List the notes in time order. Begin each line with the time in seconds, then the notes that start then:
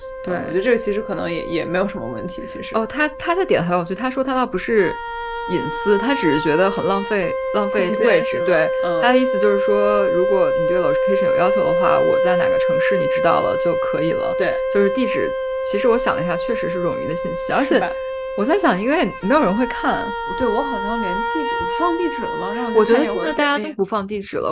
0.00 C5
4.77 A#4
7.21 C5
19.21 A#4